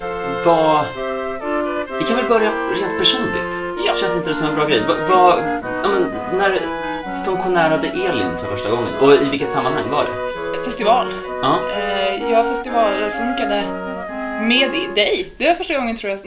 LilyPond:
<<
  \new Staff \with { instrumentName = "flute" } { \time 4/4 \tempo 4 = 128 f''2 e''4 d''4 | e''4 c''2. | d''4 ais'4 dis''4 f''4 | dis''2 gis''4 fis''4~ |
fis''8 e''8 dis''2 e''4 | fis''8 e''8 dis''4 cis''2 | dis''4 f''4 fis''4 dis''4 | f''4 dis''2 cis''4 | }
  \new Staff \with { instrumentName = "oboe" } { \time 4/4 c''2. a'8 b'8 | c''4 g'4 a'2 | ais'4 f'4 ais'4. gis'8 | fis'4 b'2. |
ais'4 fis'4 b'2 | cis''4 b'2 ais'4 | b'2 ais'4 gis'4~ | gis'4 ais'4 gis'2 | }
  \new Staff \with { instrumentName = "clarinet" } { \time 4/4 a'2 g'4 f'4 | g'4 e'2 f'4~ | f'4 d'4 dis'4. d'8 | dis'8 cis'8 b4 e'8 dis'8 cis'8 b8 |
cis'4 b4 fis'4 gis'4 | fis'2 gis'4 fis'4~ | fis'4 gis'4 cis'4 dis'4 | cis'4. c'16 ais16 c'4 f'4 | }
  \new Staff \with { instrumentName = "bassoon" } { \time 4/4 f2 c'4 d'4 | c'4 ais4 a4 f4 | ais4. gis8 fis8 dis8 ais4 | b8 ais8 gis8 fis8 e4 fis4~ |
fis4 b4. ais8 gis4 | ais4 b4 e4 fis4 | b4 gis4 ais4 c'4 | cis'4 fis4 gis4 cis4 | }
>>